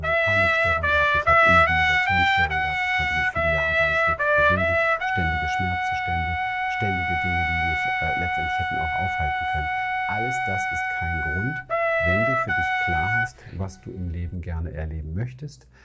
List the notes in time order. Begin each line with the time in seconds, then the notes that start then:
0.02 E5
0.82 D5
1.25 E5
1.66 F#5
2.06 G5
2.50 F#5
3.34 E5
4.18 D5
4.56 E5
4.99 F#5
11.69 E5
12.47 F#5